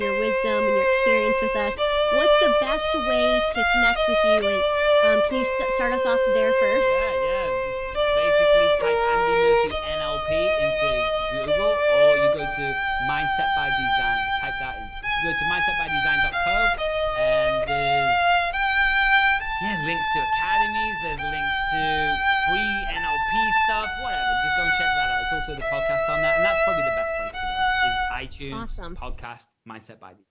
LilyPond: \new Staff \with { instrumentName = "violin" } { \time 4/4 \tempo 4 = 68 c''2 d''4 dis''4 | f''8 dis''8 d''4 c''2~ | c''4 d''4 ais'4 dis''4~ | dis''4 d''4 g''2~ |
g''4 gis''4 g''8 f''8 dis''4 | f''4 g''4 a''2 | g''2 a''4 fis''4~ | fis''4 e''2 fis''4 | }